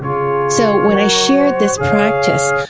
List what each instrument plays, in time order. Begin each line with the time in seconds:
0.00 tuba C#3, trombone F4, horn G#4, trumpet C#5
0.86 tuba F#3, trombone F#4, horn A#4
1.36 horn C5
1.76 tuba C#3, trombone G#4, horn C#5, trumpet F5